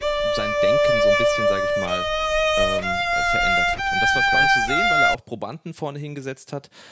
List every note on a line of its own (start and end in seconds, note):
0.01 1.87 D5
1.87 2.81 D#5
2.82 3.75 F5
3.78 4.68 G5
4.68 5.15 F5